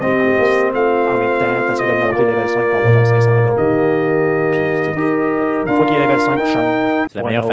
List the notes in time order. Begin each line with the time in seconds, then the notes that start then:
0.00 C4 G4 D#5
0.38 A#3
0.73 A3 F4 F5
1.78 D#5
2.11 A#3 D5
2.82 A#2
3.55 D#3 G4 D#5
4.94 D#4 G4 A#4
5.66 D4 F4 F5
6.36 D#4 G5